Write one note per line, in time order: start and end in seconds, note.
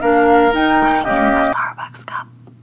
0.00 0.53 A#3
0.00 0.51 D4
0.00 1.03 A#4
0.00 0.53 F5
0.51 1.04 D#4
0.51 1.05 D#4
0.51 1.04 G5
1.03 1.53 A#3
1.03 1.53 C#4
1.03 1.53 G4
1.03 1.53 D#5